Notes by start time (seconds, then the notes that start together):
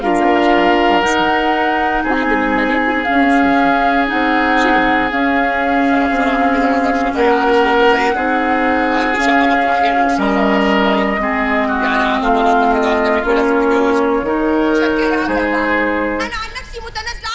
0.00 D4 F4 A#4 F5
1.01 D#4 F#5
2.03 C4 G#4 G#5
3.03 C#4 F5
4.07 C4 D#4 F#5
5.11 C#4 F5
6.10 C4
7.14 A#3 A#4 F#5
8.14 C4 D#4 G#4
9.15 C#4 F5
10.17 G3 A#4 D#5
11.18 G#3 C4 G#4
11.67 F#4
12.20 A3 F4 F5
12.73 D#5
13.24 A#3 C#4 C#5
14.22 D#3 D#4 A#4
15.27 G#3 G#4 C5